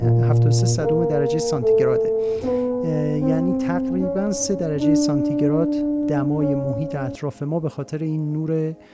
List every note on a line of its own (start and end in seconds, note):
0.00 0.79 A#2
0.81 1.61 A#3
1.61 2.41 A3
2.42 3.21 B3
3.21 3.99 C4
3.99 4.79 C#4
4.79 6.39 D4
6.39 7.15 C#4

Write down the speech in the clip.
73 صدم درجه سانتیگراده. یعنی تقریبا 3 درجه سانتیگراد دمای محیط اطراف ما به خاطر این نور